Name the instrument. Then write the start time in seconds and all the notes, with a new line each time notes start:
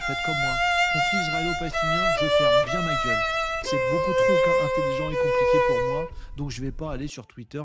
violin
0.00 F5
1.73 E5
2.17 D5
2.66 E5
3.65 C5
5.11 B4